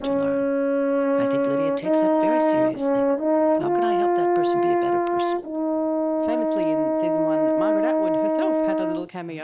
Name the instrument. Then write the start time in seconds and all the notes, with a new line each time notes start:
horn
0.00 C#4
1.82 D#4
2.74 C#4
3.18 D#4
3.60 F4
5.44 D#4